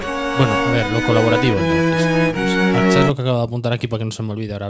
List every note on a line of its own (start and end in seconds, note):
0.00 0.80 A#3
0.00 0.81 C#4
0.00 0.77 C#5
0.00 1.55 F#5
0.81 1.56 B3
0.81 1.57 D#4
0.81 2.32 B4
1.56 2.33 E3
1.56 1.94 E4
1.56 2.33 G#5
1.94 2.33 D#4
2.32 3.10 F#3
2.32 3.10 C#4
2.32 3.09 A#4
2.32 2.73 F#5
2.73 3.10 E5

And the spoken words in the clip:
Bueno, a ver, lo colaborativo entonces. Vamos. Ah, ¿Sabes lo que acabo de apuntar aquí para que no se me olvide ahora